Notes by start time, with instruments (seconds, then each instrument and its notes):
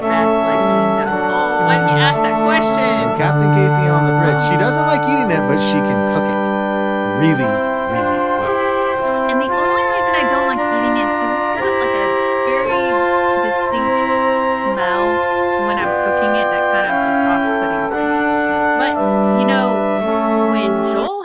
0.00 double bass A3, trombone C#4, saxophone A4, clarinet E5
0.56 double bass G3
1.05 double bass F#3, trombone D4, clarinet F#5
1.61 double bass E3
1.87 double bass D3
2.11 double bass A3, clarinet E5
2.65 trombone C#4
3.17 double bass D3, trombone D4, clarinet F#5
5.28 double bass G3, saxophone B4, clarinet G5
7.37 double bass C4, trombone E4, saxophone C5
7.89 double bass D4, trombone F4
8.44 double bass E4, trombone G4
8.97 double bass C4, trombone E4
9.47 trombone F4, double bass F4, clarinet A5
10.04 double bass E4
10.53 double bass D4, saxophone D5, clarinet A#5
11.58 double bass E4, trombone G4, saxophone C5
12.66 double bass F4, trombone F4, clarinet A5
13.70 trombone C4, double bass E4, clarinet A#5
14.74 double bass F4, trombone F4, clarinet A5
15.80 double bass B3, saxophone D5, clarinet G5
16.85 double bass C#4, trombone E4, saxophone F5
17.41 saxophone A4
17.90 trombone D4, double bass D4, clarinet F#5
18.94 double bass G3, saxophone B4, clarinet E5
20.00 double bass A3, trombone C#4, saxophone A4
20.56 saxophone G4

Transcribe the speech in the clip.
Beth like eating duck? Oh, why did he ask that question? So Captain Casey on the thread. She Oh. doesn't like eating it, but she can cook it really really well. And the only reason I don't like eating it is because it's got like a very distinct smell when I'm cooking it that kind of is off putting to me. Yeah. But, you know, when Joel